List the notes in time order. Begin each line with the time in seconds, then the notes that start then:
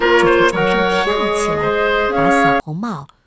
0.00 A#3 F4 A#4 C#5
0.25 C5
0.51 F#3 A#4 C#5 F#5
1.04 G#3 G#4 D#5
1.61 C5
2.08 C#4 F5
2.14 C#5